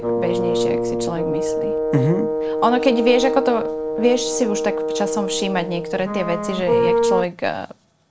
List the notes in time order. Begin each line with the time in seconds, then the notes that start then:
0.00 A#2
1.13 D#3
6.04 G#3
6.66 A#3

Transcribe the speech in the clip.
bežnejšie, ak si človek myslí. Mm-hmm. Ono, keď vieš, ako to, vieš si už tak časom všímať niektoré tie veci, že jak človek uh,